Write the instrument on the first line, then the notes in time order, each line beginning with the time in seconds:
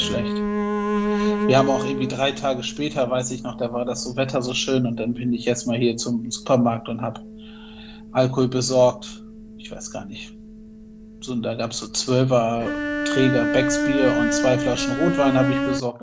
cello
0.00 G#3
2.09 A3
12.65 D4
14.76 C#4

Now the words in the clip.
schlecht. Wir haben auch irgendwie drei Tage später, weiß ich noch, da war das so Wetter so schön und dann bin ich jetzt mal hier zum Supermarkt und habe Alkohol besorgt. Ich weiß gar nicht. So, da gab es so zwölfer Träger Becksbier und zwei Flaschen Rotwein habe ich besorgt.